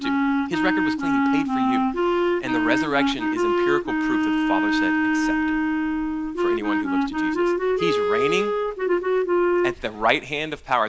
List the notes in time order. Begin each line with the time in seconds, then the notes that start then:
0.00 C#4
0.50 D#4
0.97 C#4
1.45 C4
1.93 F4
2.44 D#4
2.89 C#4
3.17 D#4
3.34 F4
3.84 D#4
6.34 F4
6.60 D#4
6.83 C#4
7.10 D#4
7.34 F4
7.57 F#4
7.77 G#4
8.76 F#4
8.87 F4
9.01 F#4
9.24 F4